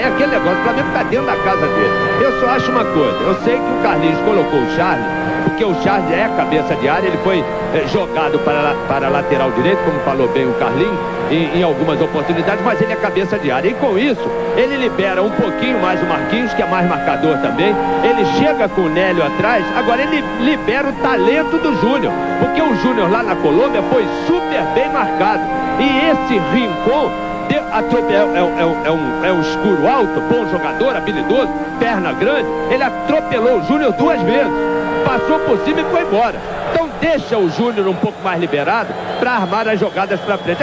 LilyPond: <<
  \new Staff \with { instrumentName = "flute" } { \time 4/4 \tempo 4 = 53 c''4 d''4 dis''4 f''4 | g''4 f''4 dis''4 cis''4 | c''4 cis''4 c''2~ | c''8 cis''4 dis''4 f''4 g''8~ |
g''8 gis''2 ais''4 f''8 | ais''8 gis''4 g''2 f''8~ | f''4. g''2~ g''8~ | g''4 f''4. dis''4. | }
  \new Staff \with { instrumentName = "oboe" } { \time 4/4 g'4 d''4. c''8 ais'4~ | ais'4 c''2 ais'4 | a'4 ais'4 a'2~ | a'8 ais'4 gis'2 ais'8~ |
ais'8 c''2 ais'4 gis'8~ | gis'8 ais'2 c''4.~ | c''8 ais'2.~ ais'8 | c''2 ais'2 | }
  \new Staff \with { instrumentName = "clarinet" } { \time 4/4 dis'4 g'2 f'4 | dis'4 c'4 f'2~ | f'1~ | f'4. dis'4 cis'4.~ |
cis'8 dis'2 cis'8 dis'8 f'8~ | f'4. dis'2~ dis'8~ | dis'8 d'4 dis'2~ dis'8~ | dis'2 d'4 g'4 | }
  \new Staff \with { instrumentName = "bassoon" } { \time 4/4 c'4 b4 c'4 d'4 | dis'4 a2 ais4 | f4 ais4 f2~ | f8 ais8 c'4. cis'4 ais8~ |
ais8 gis2 ais8 b8 cis'8~ | cis'8 d'4 dis'4 c'4 gis8~ | gis8 ais4 dis4 dis'4 d'8 | c'8 ais8 gis4 ais4 dis4 | }
>>